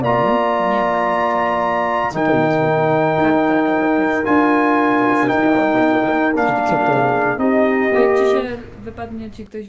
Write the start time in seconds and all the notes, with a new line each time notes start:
0.00 A#3 F4 D5 A#5
2.11 D#3 D#4 A#4 G5
3.17 D#4
4.25 D4 F4 G#5
5.27 D#4 G5
6.34 A#3 D4 F5
6.87 G#4
7.37 C4 D#4 G4 D#5
7.94 A#3 G4